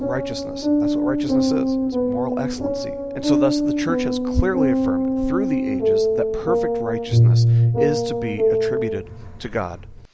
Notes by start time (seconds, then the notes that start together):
0.00 C#4
0.62 D4
1.29 C4
1.92 B3
2.60 C#4
3.23 D4
3.87 B3
4.53 C4
5.80 A3
6.45 A#3
7.11 A#2
7.74 A#3
8.36 A3